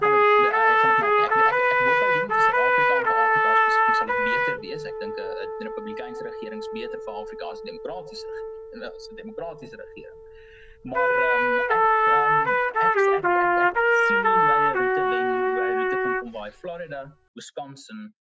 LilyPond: \new Staff \with { instrumentName = "trumpet" } { \time 4/4 \tempo 4 = 118 gis'4 a'4 gis'8 a'8 b'4~ | b'8 a'8 b'4 a'2 | b'4 a'2.~ | a'1~ |
a'1~ | a'4. b'4. a'4~ | a'8 b'8 a'8 g'8 f'4 ais'4 | a'4 fis'2. | }